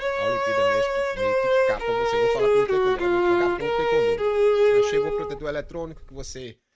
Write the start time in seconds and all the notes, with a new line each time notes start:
0.00 C#5
1.16 C5
1.79 A#4
2.38 G#4
2.68 F#4
2.99 F4
3.60 A#4
4.17 G#4